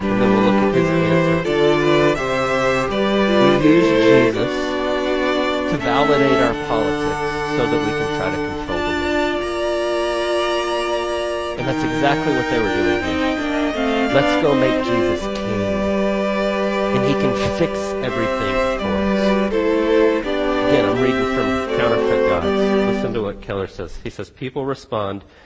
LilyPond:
<<
  \new Staff \with { instrumentName = "violin" } { \time 4/4 \tempo 4 = 83 b'4 c''4 d''4 e''4 | d''4 c''4 d''2 | e''4 fis''2. | a''4 ais''2. |
g''2. f''4 | dis''8 d''2.~ d''8~ | d''4 e''4 d''4 c''4 | d''4 e''4 d''8 c''8 d''4 | }
  \new Staff \with { instrumentName = "violin" } { \time 4/4 g'2 a'8 b'8 c''4 | b'4 a'4 fis'2 | a'1 | d''1 |
ais'2 dis''4. d''8 | c''4 b'2.~ | b'4 c''4 b'4 a'4 | g'2 fis'4 g'4 | }
  \new Staff \with { instrumentName = "viola" } { \time 4/4 d'4 e'4 f'4 g'4~ | g'8 f'8 e'4 d'2 | cis'4 d'2. | f'1 |
dis'4. f'8 dis'8 d'8 c'8 d'8 | dis'8 f'8 g'2.~ | g'2~ g'8 fis'8 e'4 | d'4 c'4 a4 b4 | }
  \new Staff \with { instrumentName = "cello" } { \time 4/4 g4 e4 d4 c4 | g4 a4 b2 | a4 d2. | d'4 ais2. |
dis4 dis'8 d'8 c'8 ais8 a8 b8 | c'4 g2.~ | g4 c'4 g4 a4 | b4 c'2 g4 | }
>>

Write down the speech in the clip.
And then we'll look at his answer. We use Jesus to validate our politics so that we can try to control the world. And that's exactly what they were doing here. Let's go make Jesus king and he can fix everything for us. Again, I'm reading from Counterfeit Gods. Listen to what Keller says. He says, People respond